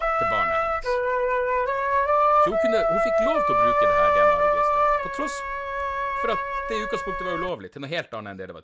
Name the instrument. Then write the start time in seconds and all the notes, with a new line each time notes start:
flute
0.00 E5
0.83 B4
1.66 C#5
2.06 D5
2.50 E5
3.33 D5
4.98 C#5